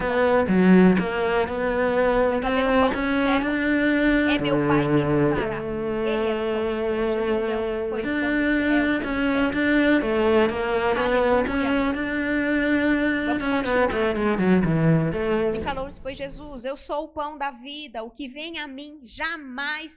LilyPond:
\new Staff \with { instrumentName = "cello" } { \time 4/4 \tempo 4 = 123 b4 fis4 ais4 b4~ | b4 c'4 cis'4 d'4~ | d'4 d2 a4~ | a1~ |
a8 d'2 cis'4 d'8~ | d'8 a4 ais4 b4 cis'8~ | cis'8 d'2. cis'8 | b8 a8 gis8 fis8 e4 a4 | }